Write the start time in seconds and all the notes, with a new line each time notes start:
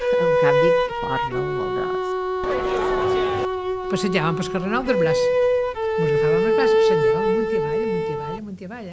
0.00 B4
0.88 A#4
1.30 F#4
4.86 B4
5.74 A4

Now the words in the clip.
un canvi fort, no? Molt gros. Passejàvem pel carrer Nou del braç. Ens agafàvem els braç i passejàvem amunt i avall, amunt i avall, amunt i avall,